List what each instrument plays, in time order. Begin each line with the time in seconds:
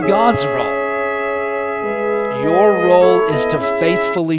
0.00 tuba C#4, trombone G#4, horn C#5, trumpet E5
1.82 tuba G#3, horn B4
2.42 trumpet D#5
2.98 tuba A3, trombone E4, horn A4, trumpet C#5
3.30 tuba B3, trumpet D#5
3.58 tuba C#4, horn G#4, trumpet E5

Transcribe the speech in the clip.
God's role. Your role is to faithfully